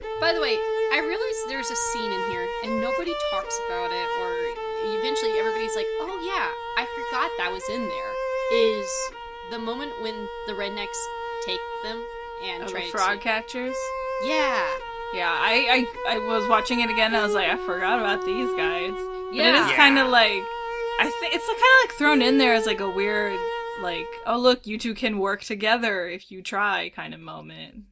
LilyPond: \new Staff \with { instrumentName = "violin" } { \time 4/4 \tempo 4 = 79 a'2 ais'4. c''8 | d''8 ais'4. a'2 | ais'2 c''2 | ais'1~ |
ais'2 c''4. ais'8~ | ais'4 b'4 ais'8 gis'8 fis'4~ | fis'2 ais'2~ | ais'4 a'4 ais'2 | }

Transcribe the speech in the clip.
By the way, I realize there's a scene in here and nobody talks about it, or eventually everybody's like, oh yeah, I forgot that was in there. Is the moment when the rednecks take them and Oh, try the to. frog catchers. Yeah. Yeah, I, I I was watching it again. And I was like, I forgot about these guys. But Yeah. it is Yeah. kind of like I think it's kind of like thrown in there as like a weird like, oh look, you two can work together if you try kind of moment.